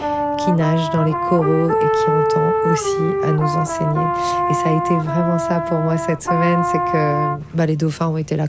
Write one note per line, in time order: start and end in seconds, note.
0.00 0.57 D4
0.59 1.11 E4
1.11 1.39 F4
1.40 1.68 G4
1.68 2.81 A4
2.81 3.38 G4
3.40 3.66 F4
3.66 3.94 E4
3.94 5.05 F4
5.05 6.19 E4
6.26 7.39 F4